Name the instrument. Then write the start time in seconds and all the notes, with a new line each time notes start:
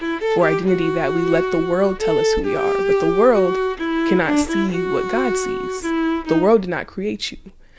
violin
0.00 E4
0.20 A4
0.41 G4
0.67 F#4
1.99 A4
2.44 G4
3.33 F#4
3.78 E4
4.24 D4
4.47 E4
4.72 F#4
5.82 E4
6.25 D#4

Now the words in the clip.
for identity that we let the world tell us who we are. But the world cannot see what God sees. The world did not create you.